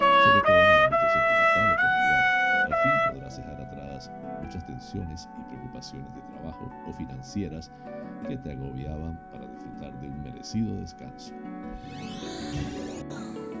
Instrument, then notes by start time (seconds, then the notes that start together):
trumpet
0.00 C#5
0.44 D#5
0.91 E5
1.77 F#5
2.70 E5
3.13 F#5